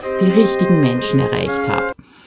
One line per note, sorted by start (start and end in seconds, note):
0.00 0.95 C4
0.00 0.96 G4
0.00 1.45 C5
0.00 1.44 D#5
0.96 1.43 G#3
0.96 1.92 G#4
1.43 1.90 C#4
1.43 1.69 C#5
1.43 1.93 F5
1.70 1.93 C5